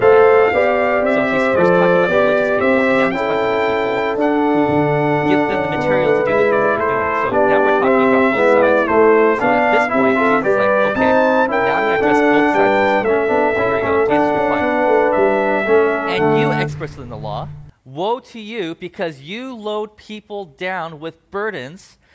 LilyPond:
<<
  \new Staff \with { instrumentName = "trumpet" } { \time 4/4 \tempo 4 = 115 f''2 e''4 d''4~ | d''4 e''4 g''2 | fis''1 | e''8 d''8 c''4 d''4 e''4~ |
e''8 d''8 c''4 f''4 e''4 | d''4 a''4 g''4 fis''4 | g''4 e''2 fis''4~ | fis''4 e''2 fis''4 | }
  \new Staff \with { instrumentName = "horn" } { \time 4/4 c''4 d''4. c''4. | d''4 c''4 a'2~ | a'2. b'4~ | b'4 a'4 g'2 |
e'2 d'4 g'8 a'8 | b'4 c''4 ais'8 a'4. | b'4 a'2. | b'2 a'2 | }
  \new Staff \with { instrumentName = "trombone" } { \time 4/4 a'4 g'2 a'4 | g'2 e'2 | d'1 | e'2 d'4 c'4 |
b4 a4 d'4 e'8 f'8 | g'4 dis'4 e'4 d'4~ | d'4 cis'8 d'8 e'8 cis'8 d'4~ | d'2 cis'4 a4 | }
  \new Staff \with { instrumentName = "tuba" } { \time 4/4 a4 b4 c'4 f4 | b4 c'4 cis'2 | d'4 d4 d'8 cis'8 b8 a8 | gis4 a4 b4 c'4 |
gis4 a4 b4 c'4 | g4 c'4 cis'4 d'4 | g4 a8 b8 cis'8 a8 d'8 cis'8 | b8 a8 g4 a4 d4 | }
>>